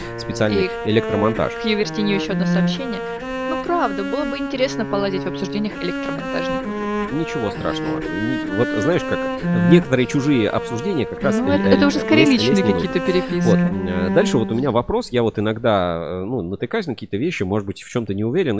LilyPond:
\new Staff \with { instrumentName = "cello" } { \time 4/4 \tempo 4 = 131 ais,4 ais4 a4 ais4 | dis4 f4 ais4 c'4 | cis'2 cis2~ | cis8 cis'4 c'4 gis4 ais8~ |
ais8 dis4 dis'4 d'4 c'8~ | c'8 f4 ais2~ ais8~ | ais8 a8 g4 a4 b4 | c'4 f4 g2 | }